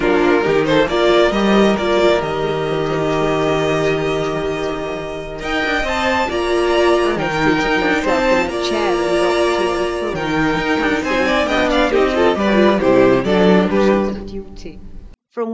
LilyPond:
<<
  \new Staff \with { instrumentName = "violin" } { \time 4/4 \tempo 4 = 136 ais'4. c''8 d''4 dis''4 | d''4 dis''2.~ | dis''1~ | dis''16 g''4 a''4 ais''4.~ ais''16~ |
ais''16 g''2 a''4 ais''8.~ | ais''2. g''4~ | g''4 gis''4 g''8 f''8 dis''4 | d''4 c''4 d''4 b'4 | }
  \new Staff \with { instrumentName = "violin" } { \time 4/4 f'4 g'8 a'8 ais'2~ | ais'1~ | ais'1~ | ais'16 dis''2 d''4.~ d''16~ |
d''16 ais'2 c''4 d''8.~ | d''2. ais'4~ | ais'4 c''8 d''8 dis''8 d''8 g'8 a'8 | b'4 g'4 a'4 g'4 | }
  \new Staff \with { instrumentName = "viola" } { \time 4/4 d'4 dis'4 f'4 g'4 | f'4 g'2.~ | g'1~ | g'16 ais'4 c''4 f'4.~ f'16~ |
f'16 dis'2. f'8.~ | f'2. dis'4~ | dis'2 d'4 dis'8 f'8 | g'8 f'8 e'4 d'2 | }
  \new Staff \with { instrumentName = "cello" } { \time 4/4 ais4 dis4 ais4 g4 | ais4 dis2.~ | dis1~ | dis16 dis'8 d'8 c'4 ais4.~ ais16~ |
ais16 dis4 dis'8 d'8 c'4 ais8.~ | ais2. dis4 | dis'8 d'8 c'4 b4 c'4 | g4 c4 fis4 g4 | }
>>